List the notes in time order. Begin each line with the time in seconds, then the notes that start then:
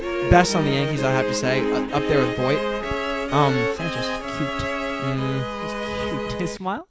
0.00 A#3 F4 A#4 C#5
0.25 G#3
0.48 G3 D#4 D#5
0.71 D#3
0.96 G#3 G#4 C5
1.41 C4 D#4 G#4
1.88 C4 D#4 G#4 D#5
2.36 G#3 G#4 C5
2.82 C#4 C#5 E5
3.28 A4 D#5 F#5
3.52 C#5
3.75 C4 G#4 D#5 G#5
4.20 C#4 C#5 E5
5.15 G#3 B4 D#5